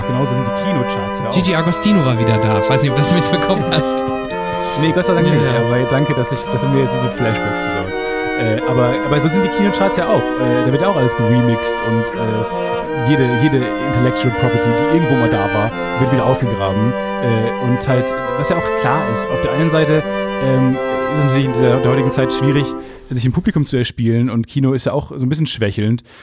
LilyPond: <<
  \new Staff \with { instrumentName = "violin" } { \time 4/4 \tempo 4 = 84 d''2 e''4 c''4 | d''4 dis''2 d''4~ | d''4 dis''4 f''4 fis''4 | f''2 dis''4 d''4~ |
d''4 dis''4 g''4 f''4~ | f''4 g''4 f''8 dis''8 d''4~ | d''4 e''2 d''4~ | d''4 e''4 a'4 g'4 | }
  \new Staff \with { instrumentName = "saxophone" } { \time 4/4 b'2. a'4 | g'2 a'4 ais'4~ | ais'2 gis'4 fis'4 | b'4 ais'4 fis'8 gis'8 ais'4~ |
ais'2. c''4 | ais'2 a'4 b'4~ | b'4 c''2. | b'4 c''4 f'4 e'4 | }
  \new Staff \with { instrumentName = "cello" } { \time 4/4 g'2 e'2 | d'4 c'4 f'2~ | f'4 ais4 d'4 dis'4~ | dis'4 d'4 dis'4 f'4~ |
f'4 ais4 dis'2 | d'4 dis'8 d'8 c'4 g'4~ | g'2 a'2 | g'2 c'2 | }
  \new Staff \with { instrumentName = "bassoon" } { \time 4/4 g2 gis4 a4 | b4 c'4 f4 ais4 | gis4 g4 f4 dis4 | ais8 gis8 ais8 b4. ais4~ |
ais4 fis8 f8 dis4 gis4 | ais4 dis4 f4 g4~ | g4 c'8 b8 a8 g8 f4 | g4 c4 a8 b8 c'4 | }
>>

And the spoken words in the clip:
Und genauso sind die Kinocharts ja auch. Gigi Agostino war wieder da. Weiß nicht, ob du das mitbekommen hast. nee, Gott sei Dank ja, nicht. Ja. Aber danke, dass, ich, dass du mir jetzt diese Flashbacks besorgst. Äh, aber, aber so sind die Kinocharts ja auch. Äh, da wird auch alles geremixed und äh, jede, jede Intellectual Property, die irgendwo mal da war, wird wieder ausgegraben. Äh, und halt, was ja auch klar ist, auf der einen Seite ähm, ist es natürlich in dieser, der heutigen Zeit schwierig, sich im Publikum zu erspielen und Kino ist ja auch so ein bisschen schwächelnd.